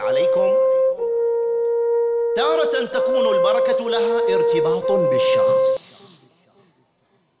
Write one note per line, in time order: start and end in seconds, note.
0.00 0.97 C5
0.98 2.90 A#4
2.90 3.84 C5
3.84 4.81 A#4
4.81 5.77 C5